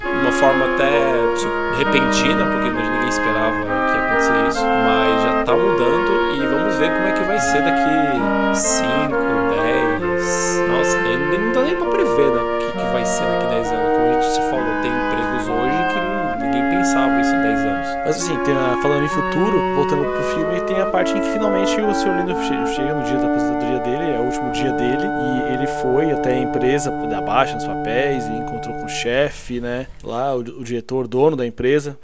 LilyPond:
<<
  \new Staff \with { instrumentName = "flute" } { \time 4/4 \tempo 4 = 66 cis''2 dis''4 c''4 | dis''4 f''8 dis''8 cis''4 dis''4 | f''4 dis''4 cis''4 c''4~ | c''4 d''4 dis''4 fis''4 |
gis''4 fis''8 f''2~ f''8 | gis''4 ais''4 dis''4 e''4 | g''8 fis''2.~ fis''8~ | fis''1 | }
  \new Staff \with { instrumentName = "oboe" } { \time 4/4 gis'4 ais'2 gis'4 | g'4 c''4 ais'4. gis'8~ | gis'4 ais'8 c''8 f'8 g'8 a'4~ | a'4 ais'2. |
b'4 c''4 gis'2 | cis''2 b'8 a'4.~ | a'1~ | a'1 | }
  \new Staff \with { instrumentName = "clarinet" } { \time 4/4 f'2 dis'2~ | dis'8 cis'8 c'4 f'4 dis'4 | cis'4. c'8 cis'8 dis'8 f'4~ | f'2 ais4 dis'4~ |
dis'2 cis'2 | f'4 fis'2 e'8 d'8 | e'8 cis'8 d'2.~ | d'1 | }
  \new Staff \with { instrumentName = "bassoon" } { \time 4/4 cis'8 c'8 ais8 gis8 g4 gis4 | c'8 ais8 a4 ais4 c'4 | cis'4 g8 a8 ais4 f4~ | f4 ais4 fis8 f8 dis4 |
gis2 cis'2~ | cis'4 fis4 gis4 cis'8 b8 | cis'8 a8 d'2 d4~ | d1 | }
>>